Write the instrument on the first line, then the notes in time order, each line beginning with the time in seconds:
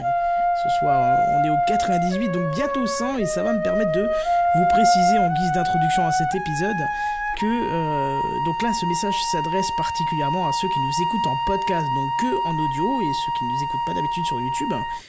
flute
0.00 F5
2.11 C#5
3.17 D#5
4.22 F5
5.28 F#5
6.31 G#5
7.37 A#5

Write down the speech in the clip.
hein. Ce soir, on est au 98, donc bientôt 100, et ça va me permettre de vous préciser en guise d'introduction à cet épisode que euh, donc là, ce message s'adresse particulièrement à ceux qui nous écoutent en podcast, donc que en audio, et ceux qui ne nous écoutent pas d'habitude sur YouTube